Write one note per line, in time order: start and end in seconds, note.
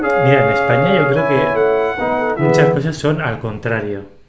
0.00 1.34 C#4
0.00 1.14 G#4
0.00 1.97 C#5
0.00 1.15 F5
1.15 1.98 E4
1.15 1.55 G#5
1.34 1.53 B3
1.53 1.94 A3
1.53 2.36 F#5
1.97 2.36 B3
1.97 2.39 D#4
1.97 2.17 B4
2.19 2.38 A4
2.36 2.77 E3
2.36 2.80 B3
2.36 2.79 G#4
2.36 2.77 E5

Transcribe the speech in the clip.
mira, en España yo creo que muchas cosas son al contrario